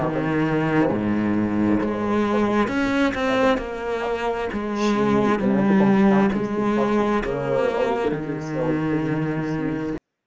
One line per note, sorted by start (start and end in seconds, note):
0.00 0.89 D#3
0.89 1.80 G#2
1.80 2.68 G#3
2.68 3.13 C#4
3.14 3.57 C4
3.57 4.48 A#3
4.52 5.39 G#3
5.39 6.30 G3
6.32 7.23 G#3
7.24 8.11 A#3
8.11 9.93 D#3